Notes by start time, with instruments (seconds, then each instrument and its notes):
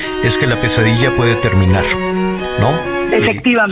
0.00 cello D#4, viola F#4, violin D#5 A#5
0.48 cello B3, viola D#4, violin G#5
0.94 cello C#4, viola F4, violin C#5
1.18 cello B3
1.43 cello A#3, viola F#4, violin A#5
1.66 cello G#3, violin B4
1.89 cello F#3, violin C#5
2.15 violin A#4
2.35 violin D#5 G#5
2.41 cello B3
2.82 cello C#4, viola F4, violin C#5
3.10 violin G#4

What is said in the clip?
es que la pesadilla puede terminar. ¿no? Efectivamente.